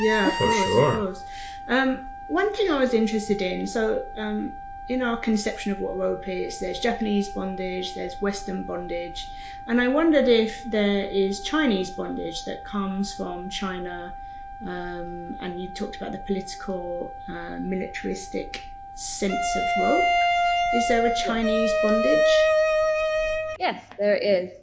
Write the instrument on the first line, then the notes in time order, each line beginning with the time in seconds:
violin
0.00 A#5
1.04 G5
19.28 F5
21.42 D#5